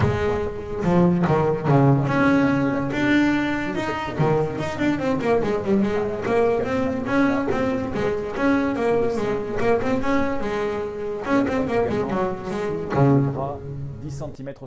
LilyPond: \new Staff \with { instrumentName = "double bass" } { \time 4/4 \tempo 4 = 144 gis2 f4 dis4 | cis4 cis'2 d'4~ | d'4 dis'4 dis4 dis'8 d'8 | c'8 ais8 gis8 g8 gis4 ais4 |
c'4 cis'4 c'4 gis4 | cis'4 ais4 gis4 ais8 c'8 | cis'4 gis2 cis'8 c'8 | ais8 gis8 fis4 gis4 cis4 | }